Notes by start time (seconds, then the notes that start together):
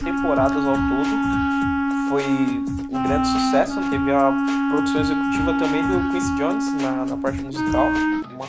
0.01 C#4
2.91 C4
3.66 C#4
7.52 D#4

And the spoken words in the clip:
temporadas ao todo. Foi um grande sucesso, teve a produção executiva também do Quincy Jones na, na parte musical. Uma